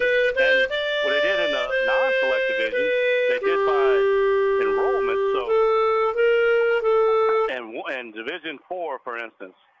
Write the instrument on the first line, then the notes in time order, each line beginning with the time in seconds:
clarinet
0.00 B4
0.35 C5
0.69 D5
1.69 C5
2.71 B4
3.41 G4
5.46 A4
6.14 A#4
6.82 A4